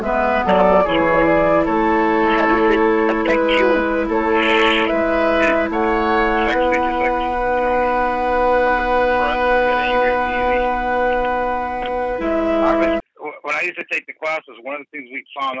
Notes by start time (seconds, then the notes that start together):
0.00 G#3 B3 B4 E5
0.45 F#3 A4 D5
0.84 E3 E4 G#4 C#5
1.24 D5
1.64 A3 A4 C#5
3.24 G#3 B4
4.08 A3 A4 C#5
4.86 G#3 B4 E5
5.69 A3 C#5 F#5
6.51 B3 B4
7.34 D#4
12.18 G#3 E4 E5